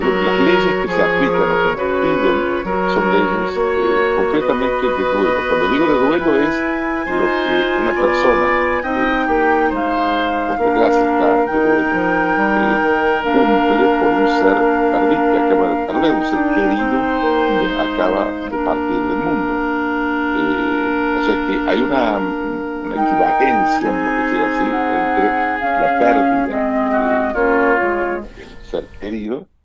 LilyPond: <<
  \new Staff \with { instrumentName = "flute" } { \time 4/4 \tempo 4 = 68 cis''1~ | cis''4 dis''2 gis''4~ | gis''2 g''4 f''4~ | f''4 g''2 f''4~ |
f''2 g''2 | f''1~ | f''2 g''4 gis''4 | fis''4 f''4 dis''4 cis''4 | }
  \new Staff \with { instrumentName = "oboe" } { \time 4/4 ais'4 gis'8 ais'8 b'4 ais'4 | cis''4 b'2. | c''4 d''4 dis''8 g'8 c''4 | ais'1~ |
ais'2. c''4~ | c''4 ais'2.~ | ais'2. gis'4~ | gis'2~ gis'8 fis'8 f'4 | }
  \new Staff \with { instrumentName = "clarinet" } { \time 4/4 fis'4 gis'4 fis'8 f'8 fis'4~ | fis'2. e'4 | f'2 dis'2 | d'4 dis'2 d'4~ |
d'2 dis'2~ | dis'4 d'2.~ | d'2 dis'2~ | dis'4 cis'4 c'4 cis'8 f'8 | }
  \new Staff \with { instrumentName = "bassoon" } { \time 4/4 fis4 f4 cis4 fis4 | ais4 b2 e'4 | dis'4 b4 c'8 ais8 gis4 | ais4 dis8 f8 g8 dis8 ais4~ |
ais2 dis'8 d'8 c'8 ais8 | gis4 ais2.~ | ais2 dis'4 c'4~ | c'4 cis'4 gis4 ais8 gis8 | }
>>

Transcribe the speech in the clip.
duelo. Las leyes que se aplican o que nos piden son leyes eh, concretamente de duelo. Cuando digo de duelo es lo que una persona que, por desgracia está de duelo eh, cumple por un ser perdido, que acaba de perder, un ser querido que acaba de partir del mundo. Eh, o sea que hay una, una equivalencia, por decir así, entre la pérdida de, un, ser querido